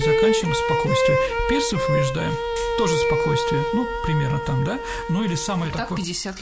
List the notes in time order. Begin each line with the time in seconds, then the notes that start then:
0.00 A4
0.44 A#4
0.86 C5
1.28 A#4
1.74 C5
2.16 A#4